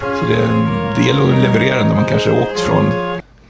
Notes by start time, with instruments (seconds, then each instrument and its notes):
0.00 double bass C#4, trombone F4, violin G#4, clarinet C#5
0.33 double bass C4
0.65 double bass A#3, violin A#4
0.98 double bass G#3
1.25 double bass G3, trombone D#4
1.91 double bass G#3, violin G#4, clarinet C5
2.53 double bass F3, trombone F4, clarinet C#5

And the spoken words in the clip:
Så det, det gäller att leverera när man kanske har åkt från